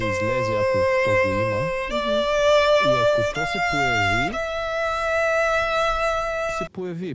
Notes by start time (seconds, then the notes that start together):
0.00 C5
1.90 D5
3.34 F5
4.32 E5